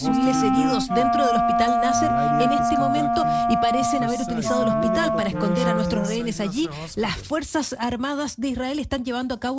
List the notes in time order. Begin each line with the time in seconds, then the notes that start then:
0.00 C4
0.87 A#3
4.42 A3
5.30 F3